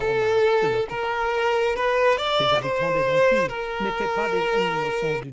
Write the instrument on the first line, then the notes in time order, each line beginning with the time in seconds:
violin
0.00 A4
0.89 A#4
1.75 B4
2.17 D5
2.62 C5
3.48 A#4